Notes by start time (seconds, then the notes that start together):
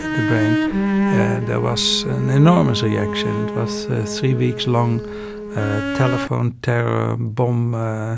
0.00 D#4
0.71 G3
1.40 G#3
5.58 C#4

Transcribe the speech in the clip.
in the brain, uh, there was an enormous reaction. It was uh, three weeks long uh, telephone terror bomb